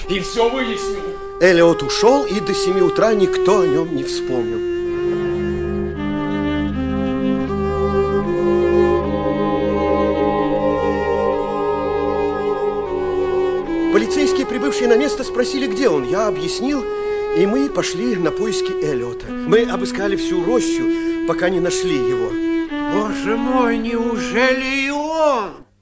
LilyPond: \new Staff \with { instrumentName = "viola" } { \time 4/4 \tempo 4 = 78 g'2 gis'4 g'4 | fis'4 f'2~ f'8. d'16~ | d'8. c'4 g'4 f'4 dis'16~ | dis'4.~ dis'16 ais'4 gis'4~ gis'16~ |
gis'8. fis'4 e'8 fis'8 gis'4 fis'16~ | fis'4.~ fis'16 gis'4~ gis'16 fis'4~ | fis'4 b4 e'2 | fis'4 e'8 d'8 cis'4 b4 | }